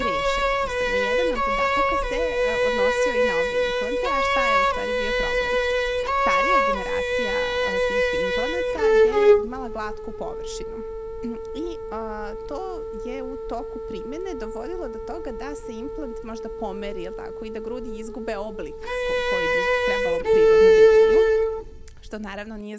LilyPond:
\new Staff \with { instrumentName = "viola" } { \time 4/4 \tempo 4 = 89 cis''4 b'4 cis''4 b'4~ | b'2 cis''4 b'4~ | b'4 cis''4 b'2~ | b'4 a'8 gis'8 a'2~ |
a'1~ | a'1~ | a'1 | b'2 a'2 | }